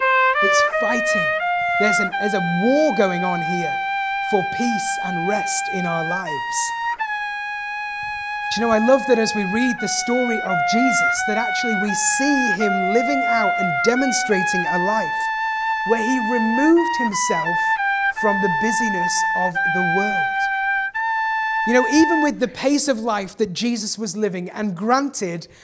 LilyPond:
\new Staff \with { instrumentName = "trumpet" } { \time 4/4 \tempo 4 = 86 c''8 d''8 dis''4 f''4 g''4~ | g''1~ | g''4 ais''4 gis''2~ | gis''2 fis''4 f''4 |
fis''4 gis''4 f''2 | fis''8 gis''8 a''2. | ais''8 b''8 a''8 g''8 a''2 | g''2 a''2 | }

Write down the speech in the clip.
It's fighting. There's, an, there's a war going on here for peace and rest in our lives. Do you know, I love that as we read the story of Jesus, that actually we see him living out and demonstrating a life where he removed himself from the busyness of the world. You know, even with the pace of life that Jesus was living, and granted,